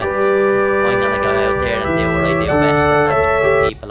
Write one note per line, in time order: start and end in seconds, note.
0.00 1.84 G3
0.00 2.47 G4
0.00 2.15 B4
0.00 1.83 D5
1.83 2.46 E3
1.83 2.45 E5
2.15 2.46 C#5
2.46 3.09 D3
2.46 3.41 A4
2.46 3.07 D5
2.46 3.09 F#5
3.07 3.69 A3
3.07 3.69 C#5
3.07 3.69 E5
3.41 3.69 G4